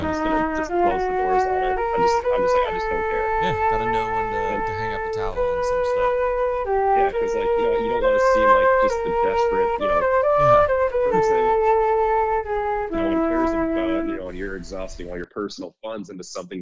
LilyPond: \new Staff \with { instrumentName = "flute" } { \time 4/4 \tempo 4 = 135 dis'4. f'8 fis'2 | ais'4 b'4 a'2~ | a'1 | b'2. g'4 |
ais'2 c''2 | ais'2 d''8 c''8 d''4 | c''8 b'8 a'2. | gis'4 e'2. | }